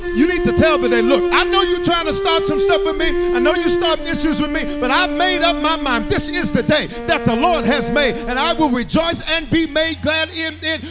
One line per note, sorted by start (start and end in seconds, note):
0.00 1.97 F4
2.00 2.97 G4
2.97 3.96 F4
3.97 6.89 D4
6.89 8.86 A#3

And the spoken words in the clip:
You need to tell the day, look, I know you're trying to start some stuff with me. I know you're starting issues with me, but I've made up my mind. This is the day that the Lord has made, and I will rejoice and be made glad in it.